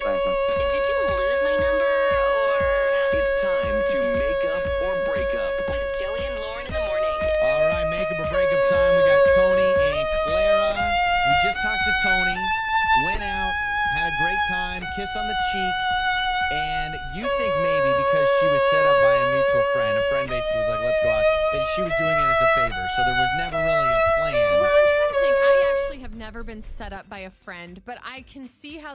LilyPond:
\new Staff \with { instrumentName = "violin" } { \time 4/4 \tempo 4 = 74 cis''1~ | cis''1~ | cis''16 dis''2 cis''4.~ cis''16~ | cis''16 dis''4 f''4 fis''4 a''8.~ |
a''16 gis''2 fis''4.~ fis''16~ | fis''4~ fis''16 cis''2~ cis''8.~ | cis''4 dis''2 e''4 | fis''4 e''4 d''4 cis''4 | }